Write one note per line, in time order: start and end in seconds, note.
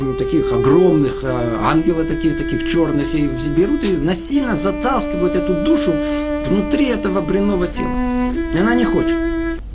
0.00 1.24 G4
1.25 4.33 E4
4.33 7.73 D4
7.75 8.35 B3
8.35 9.58 E4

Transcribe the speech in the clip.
таких огромных э, ангела, таких, таких черных, и берут и насильно затаскивают эту душу внутри этого бренного тела. И она не хочет.